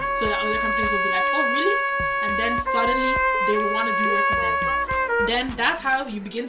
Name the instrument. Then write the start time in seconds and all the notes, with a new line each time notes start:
trumpet
0.00 C#5
2.66 C5
3.53 C#5
4.88 C5
5.08 A#4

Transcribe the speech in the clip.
So that other companies will be like, oh, really? And then suddenly they will want to do work with them. Then that's how you begin